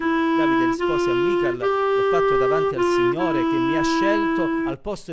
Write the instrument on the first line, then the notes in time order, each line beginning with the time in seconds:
clarinet
0.00 E4
0.77 F4
1.60 G4
2.75 F4
3.16 E4